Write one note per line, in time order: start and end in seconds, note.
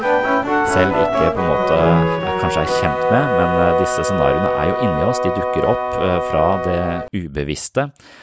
0.00 0.22 B3
0.00 0.23 D4
0.00 0.44 B4
0.00 0.44 G5
0.23 0.43 C#4
0.23 0.45 E4
0.43 0.65 D4
0.43 0.68 F#4
0.43 0.86 A4
0.43 0.92 F#5
0.68 0.90 C#4
0.68 0.90 E4
0.86 1.12 B3
0.86 1.11 D4
0.86 1.08 B4
0.86 1.34 E5
1.11 1.34 A#3
1.11 1.34 C#4
1.11 1.33 C#5
1.34 1.56 G#3
1.34 1.80 F#4
1.34 2.22 B4
1.34 1.78 D#5
1.56 1.78 F#3
1.78 2.21 E3
1.78 2.21 G#4
1.78 2.67 C#5
2.21 2.66 F#3
2.21 7.06 F#4
2.21 2.65 A#4
2.65 7.08 B3
2.65 7.06 B4
2.65 7.08 D#5